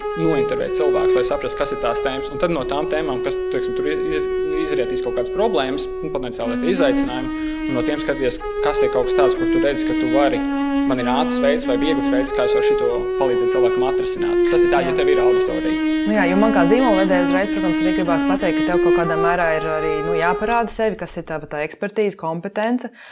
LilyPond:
\new Staff \with { instrumentName = "viola" } { \time 4/4 \tempo 4 = 93 gis'4 fis'4 gis'2 | fis'1~ | fis'2 b8 cis'8 dis'4~ | dis'4 gis'4 fis'8 e'8 dis'4 |
cis'4 b4 cis'4 gis'4 | fis'2 f'4 fis'4 | dis'4 cis'4 dis'8 cis'8 dis'4 | cis'8 dis'8 f'8 g'8 gis'2 | }